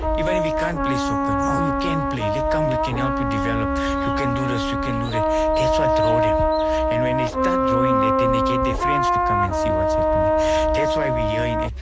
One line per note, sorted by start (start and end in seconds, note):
0.00 0.73 D#4
0.73 2.18 C#4
2.18 2.91 D#4
2.94 5.11 C#4
5.11 7.31 D#4
7.31 8.77 C4
8.78 9.49 F4
9.49 11.68 D#4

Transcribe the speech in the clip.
even if he can't play soccer, no, you can play. Let come, we can help you develop. You can do this, you can do that. That's what draw them. And when they start drawing that, then they get their friends to come and see what's happening. That's why we're here in